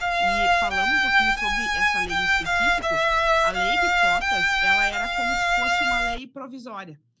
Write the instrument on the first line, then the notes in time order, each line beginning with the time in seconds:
violin
0.00 F5
0.70 G5
1.36 G#5
2.09 G5
2.45 F5
2.82 E5
3.54 F5
4.20 G5
4.92 F5